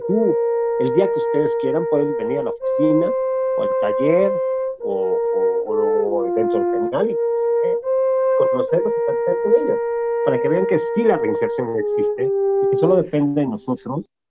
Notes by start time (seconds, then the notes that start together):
0.00 A#4
2.60 C5
4.80 A#4
5.66 A4
6.06 F4
6.96 A#4
7.83 C5
8.68 A#4
11.73 G#4
12.16 G4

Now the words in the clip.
tú, el día que ustedes quieran, pueden venir a la oficina o al taller o, o, dentro del penal, inclusive, conocerlos y platicar con ellos, para que vean que sí la reinserción existe y que solo depende de nosotros